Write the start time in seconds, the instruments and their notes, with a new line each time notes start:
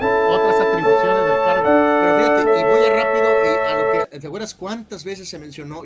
0.00 tuba C#4, trombone E4, horn A4, trumpet A5
0.81 tuba A3, trombone A4, horn C#5
1.63 tuba D4, horn D5, trumpet F#5
2.42 tuba A3, horn C#5, trumpet E5